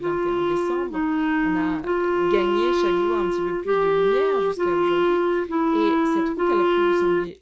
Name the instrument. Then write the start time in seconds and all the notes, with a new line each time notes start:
clarinet
0.00 F4
0.90 D#4
1.83 F4
3.64 G4
4.56 F4
5.48 E4
6.36 F4